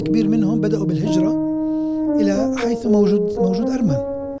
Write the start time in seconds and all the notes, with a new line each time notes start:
0.00 D#3
1.05 D#4
2.07 D4
2.34 C4
2.59 A#3
2.83 G#3
3.36 A#3
3.61 C4
3.87 C#4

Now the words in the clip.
كبير منهم بدأوا بالهجرة إلى حيث موجود موجود أرمن.